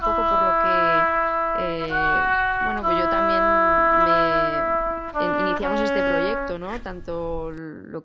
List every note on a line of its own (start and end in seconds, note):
0.00 1.87 E4
1.88 2.81 F#4
2.81 5.13 E4
5.13 5.60 D4
5.60 6.54 C#4